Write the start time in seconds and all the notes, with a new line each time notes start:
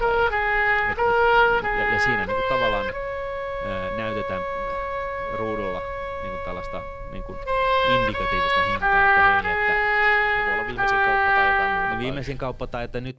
0.00 A#4
0.30 G#4
0.97 A#4
1.62 G#4
2.27 C5
2.92 C#5
7.46 C5
8.13 C#5
8.80 G4
9.42 G#4
10.77 G4